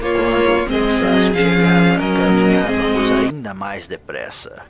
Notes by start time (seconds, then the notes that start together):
0.00 A#3 F4 C#5
0.66 G#3 C4 G#4 D#5
1.01 F#3
1.33 F3 C#4 F5
1.98 F#3 A#4 D#5
2.62 G#3 C4 G#4
2.95 F#4